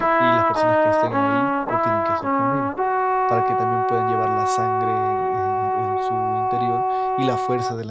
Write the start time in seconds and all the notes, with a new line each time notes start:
0.00 E4
0.55 D#4
1.11 C#4
1.69 E4
2.21 C#4
2.76 F#4